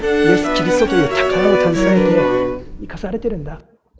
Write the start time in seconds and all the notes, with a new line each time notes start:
0.00 D4 A4 F#5
0.43 B3 B4 E5
0.65 F#5
0.78 G5
0.85 A#3 C#4 C#5 F#5
1.09 F#4 E5
1.30 B3 D5
1.51 B4
1.72 F#3 E4 A#4 C#5
1.94 D4 B4
2.16 B2 F#4